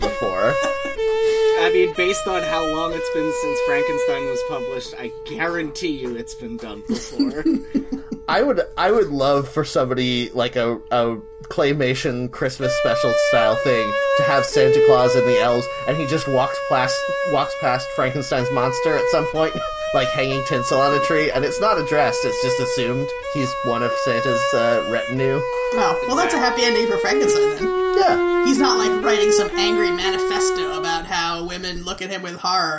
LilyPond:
\new Staff \with { instrumentName = "violin" } { \time 4/4 \tempo 4 = 62 cis''4 a'4 dis''4 b'4~ | b'4 a'2.~ | a'1~ | a'4 d''4 cis''4 a'8 b'8 |
cis''2. b'4 | dis''4 cis''4 b'2 | cis''2 b'4 ais'4 | gis'8 fis'8 f'8 fis'8 gis'8 f'8 fis'4 | }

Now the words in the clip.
before. I mean, based on how long it's been since Frankenstein was published, I guarantee you it's been done before. I would I would love for somebody like a a claymation Christmas special style thing to have Santa Claus and the elves and he just walks past walks past Frankenstein's monster at some point like hanging tinsel on a tree and it's not addressed it's just assumed he's one of Santa's uh, retinue. Oh, well, that's a happy ending for Frankenstein then. Yeah. He's not like writing some angry manifesto about how women look at him with horror,